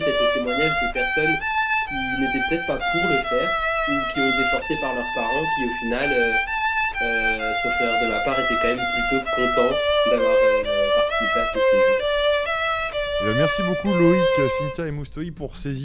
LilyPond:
\new Staff \with { instrumentName = "violin" } { \time 4/4 \tempo 4 = 130 d''4 f''4 g''4 a''4 | g''2 f''4 e''4~ | e''4 f''4 a''2~ | a''4 g''4 a''4 g''4 |
f''2 e''4 f''4 | e''4 d''4 c''4 d''4 | e''4 c''4 d''4 e''4 | d''2 c''2 | }